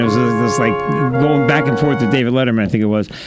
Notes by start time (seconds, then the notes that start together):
0.00 C#3 F4 G#4 C#5
1.10 A#3 C#4 A#4 F5
1.65 F#5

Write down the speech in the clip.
It was this like going back and forth with David Letterman, I think it was,